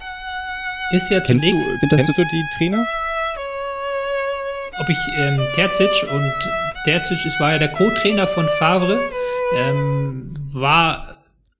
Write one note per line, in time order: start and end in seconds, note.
0.00 1.35 F#5
1.37 2.72 G#5
2.72 3.36 E5
3.36 4.71 C#5
4.72 5.37 F#5
5.37 6.05 D5
6.06 6.74 E5
6.74 7.74 F#5
7.74 8.08 E5
8.09 8.76 D5
8.77 9.10 C#5
9.10 10.12 B4